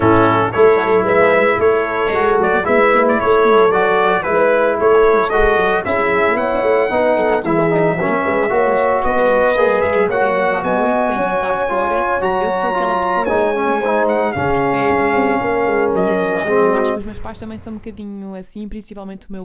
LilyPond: <<
  \new Staff \with { instrumentName = "trumpet" } { \time 4/4 \tempo 4 = 113 a'4 cis''4 e''4 cis''4~ | cis''8 d''8 e''8. d''16 cis''4 d''4 | b'4 cis''4 dis''4 e''4 | fis''2 e''2~ |
e''4 dis''4. e''8 fis''4 | gis''2. ais''4~ | ais''4 gis''4. fis''8 f''4~ | f''2 dis''2 | }
  \new Staff \with { instrumentName = "horn" } { \time 4/4 e'4 a'4 b'4 a'4~ | a'4 b'4 a'2 | b'4 a'2 gis'4 | cis''4 b'8 a'8 gis'4 ais'8 b'8 |
cis''4 b'2 cis''4 | dis''4 cis''2.~ | cis''2 c''4 gis'4~ | gis'4 ais'2 gis'8 fis'8 | }
  \new Staff \with { instrumentName = "trombone" } { \time 4/4 cis'4 e'2. | fis'4 e'2 fis'4 | e'2 fis'4 e'4~ | e'4 dis'4 e'8 dis'8 cis'4 |
fis'2 gis'4 fis'4~ | fis'2 f'4 fis'4 | f'4 dis'8 cis'8 dis'4 cis'4~ | cis'2. c'4 | }
  \new Staff \with { instrumentName = "tuba" } { \time 4/4 a,4 a4 gis4 a4 | gis8 fis8 gis4 a4 fis4 | gis4 a4 gis8 fis8 cis'4 | b8 a8 b4 e4 fis8 gis8 |
ais4 b4 ais8 gis8 ais4 | b4 cis'2 fis4~ | fis4 gis2 cis4 | cis'8 c'8 ais8 gis8 fis4 gis4 | }
>>